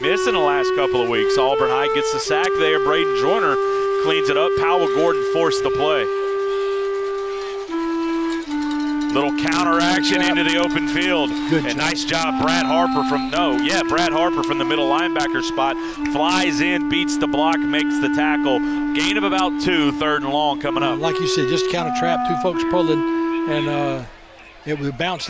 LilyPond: \new Staff \with { instrumentName = "clarinet" } { \time 4/4 \tempo 4 = 80 fis'4. g'8 a'4 g'4~ | g'1~ | g'2~ g'16 e'4 d'8.~ | d'1~ |
d'16 c'4. d'8 e'4.~ e'16~ | e'4~ e'16 d'2~ d'8.~ | d'2.~ d'8 e'8 | fis'4 b4 e'2 | }